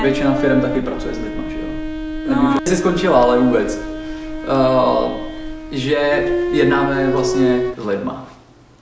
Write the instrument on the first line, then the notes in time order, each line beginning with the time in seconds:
viola
0.00 D4
0.84 D#4
6.11 F4
6.92 F#4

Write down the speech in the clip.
Většina firm taky pracuje s lidma, že jo? No. No. Jsi skončila, ale vůbec. Uh, že jednáme vlastně s lidma.